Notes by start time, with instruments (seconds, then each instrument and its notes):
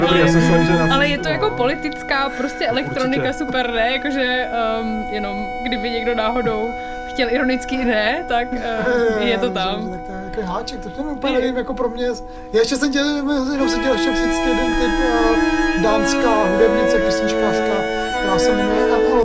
0.00 cello E3, viola E4, violin B4 G#5
1.12 cello B3, viola D#4, violin F#5
13.57 cello E4, viola E4, violin G#5
14.70 cello D#4
15.84 cello C#4, violin C#5
16.40 cello B3
16.99 cello A3, violin F#5
18.12 cello B3, viola D#4, violin B4
18.69 violin A4